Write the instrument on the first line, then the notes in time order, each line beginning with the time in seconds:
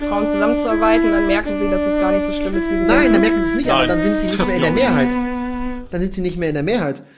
viola
0.00 D4
0.69 E4
1.44 D4
2.52 E4
3.64 D#4
4.38 B3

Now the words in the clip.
Frauen zusammenzuarbeiten, dann merken sie, dass es gar nicht so schlimm ist, wie sie Nein, denken? dann merken sie es nicht, Nein, aber dann sind sie nicht mehr in der Mehrheit. Dann sind sie nicht mehr in der Mehrheit.